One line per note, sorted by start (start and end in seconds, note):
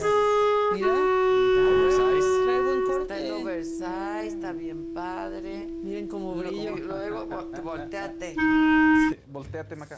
0.00 0.76 G#4
0.79 3.06 F#4
3.06 8.35 E4
8.35 9.11 D#4